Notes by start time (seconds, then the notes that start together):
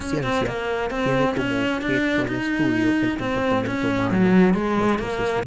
0.00 C#4
0.23 C4
0.46 A#3
0.90 C4
1.37 C#4
1.81 D4
2.27 D#4
3.19 C4
3.66 C#4
4.10 F#3
4.54 G#3
4.98 A#3